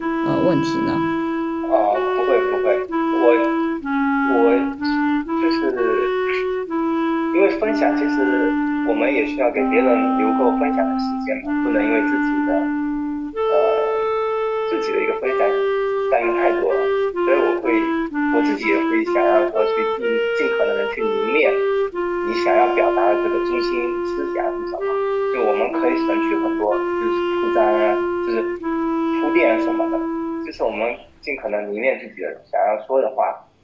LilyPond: \new Staff \with { instrumentName = "clarinet" } { \time 4/4 \tempo 4 = 63 e'2 fis'4 e'4 | cis'4 d'8 e'8 fis'4 e'4 | d'2 c'2 | d'2 a'2 |
g'4 f'8 g'8 f'8 e'8 d'8 e'8 | f'8 a'8 ais'4 a'8 g'8 f'4~ | f'2 g'4 e'4 | f'2 e'2 | }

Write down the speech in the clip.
呃问题呢？啊，不会不会，我我就是因为分享，其实我们也需要给别人留够分享的时间嘛，不能因为自己的呃自己的一个分享。占用太多了，所以我会我自己也会想要说去尽尽可能的去凝练你想要表达的这个中心思想是什么，就我们可以省去很多就是铺张啊，就是铺垫什么的，就是我们尽可能凝练自己的想要说的话